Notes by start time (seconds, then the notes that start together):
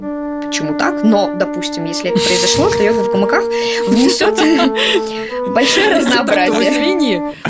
0.00 D4
2.07 A#3
4.21 A3
5.28 B3
5.80 C#4
6.29 D4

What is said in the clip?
почему так, но, допустим, если это произошло, то йога в гамаках внесет большое разнообразие. Так, вы свиньи.